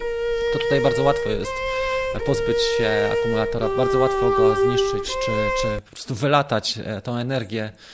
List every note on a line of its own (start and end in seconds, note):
0.00 1.44 A#4
1.44 2.16 C5
2.19 3.60 A#4
3.60 5.05 G4
5.08 5.79 C5